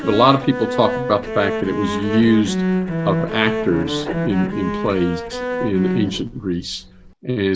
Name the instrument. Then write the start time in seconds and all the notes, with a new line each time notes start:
cello
0.00 C#4
0.40 B3
1.25 A3
1.64 G#3
2.02 A3
2.23 G#3
2.47 F#3
2.88 E3
3.28 A3
3.69 C#3
3.85 D3
4.12 E3
4.29 F#3
4.49 G#3
4.91 A#3
5.31 B3
5.72 F#3